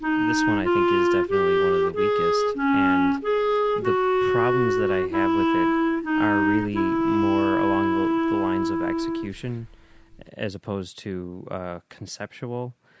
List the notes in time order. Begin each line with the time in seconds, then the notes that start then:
0.00 D#4
0.62 F4
1.28 G4
1.93 G#4
2.54 C#4
3.21 G#4
3.82 F#4
5.09 E4
6.02 D#4
6.73 E4